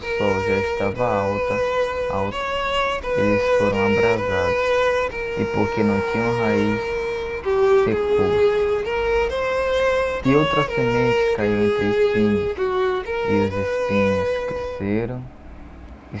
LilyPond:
\new Staff \with { instrumentName = "violin" } { \time 4/4 \tempo 4 = 129 ais'2 b'2~ | b'4 cis''4. b'4. | ais'4 b'2 ais'4~ | ais'1 |
g'4 gis'2 ais'4 | c''2 cis''4 ais'4~ | ais'8 gis'2~ gis'8 fis'4 | ais'4 b'2. | }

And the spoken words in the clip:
sol já estava alta, alto, eles foram abrasados e porque não tinham raiz, secou-se. E outra semente caiu entre espinhos, e os espinhos cresceram e